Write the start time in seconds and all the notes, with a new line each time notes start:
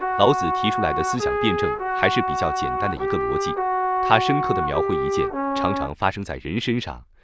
0.00 F#4
1.19 G#4
1.78 F#4
2.99 G4
3.56 F#4
4.73 G4
5.32 C#4